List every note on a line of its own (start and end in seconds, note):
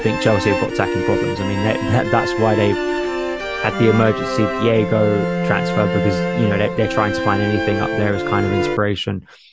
0.00 0.68 C4
0.00 0.68 D#4
0.00 0.68 C5
0.00 0.67 A5
0.68 1.36 D4
0.68 1.36 F4
0.68 1.36 A#4
0.68 2.03 A#5
1.36 2.04 C4
1.36 2.05 E4
1.36 2.71 C5
2.04 3.38 F4
2.04 2.36 F4
2.04 3.38 A5
2.36 2.70 E4
2.70 3.04 D4
2.70 4.04 D5
3.05 3.39 C4
3.38 3.72 A#3
3.38 4.73 G4
3.38 3.71 G5
3.71 4.05 G3
3.71 4.04 F5
4.04 4.75 C4
4.04 8.42 C5
4.04 4.72 E5
4.74 6.77 F3
4.74 6.76 A4
4.74 6.77 F5
6.77 7.44 C4
6.77 8.13 E4
6.77 8.12 G5
7.44 8.11 A3
8.11 8.77 D3
8.11 8.77 F4
8.11 8.77 F5
8.48 8.77 B4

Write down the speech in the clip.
think Chelsea have got attacking problems? I mean, that, that's why they've had the emergency Diego transfer because you know they, are trying to find anything up there as kind of inspiration.